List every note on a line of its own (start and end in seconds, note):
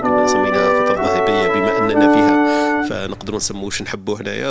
0.00 0.96 B3
0.00 0.48 D4
0.00 0.49 F#4
0.00 0.96 D5
0.50 0.97 G4
0.50 0.99 B4
0.96 1.92 C#4
0.96 1.45 F#4
0.96 2.89 A4
0.96 1.91 E5
1.47 1.90 E4
1.90 2.86 D4
1.90 2.88 D4
1.90 2.90 F#5